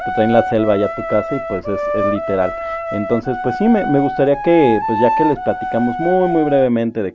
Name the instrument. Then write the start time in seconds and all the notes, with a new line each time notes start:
flute
0.00 F#5
0.56 E5
1.63 D5
2.15 E5
3.22 F#5
4.30 G#5
4.80 A5
5.34 F#5